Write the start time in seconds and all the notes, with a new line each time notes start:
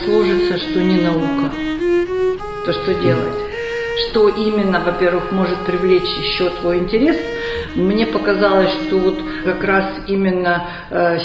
0.00 F4
0.61 D#4
1.18 C#4
1.52 D#4
1.79 F4
2.06 F#4
2.39 G#4
3.52 A#4
4.13 G#4
7.07 A#4
7.68 D#4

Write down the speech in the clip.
сложится, что не наука, то что делать? Что именно, во-первых, может привлечь еще твой интерес. Мне показалось, что вот как раз именно э,